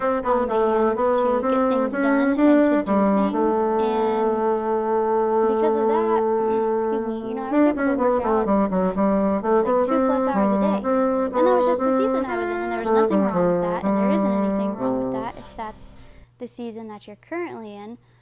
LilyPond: \new Staff \with { instrumentName = "bassoon" } { \time 4/4 \tempo 4 = 126 c'8 b8 a4 b4 c'4 | cis'4 d'4 g4 a4~ | a1~ | a2.~ a8. d'16~ |
d'16 cis'8 b8 a8 g8 fis8 g4 a16~ | a16 b8 c'4 g4 c'4 b16~ | b8. c'4 f'4~ f'16 a8 g8 | f4 g2 c4 | }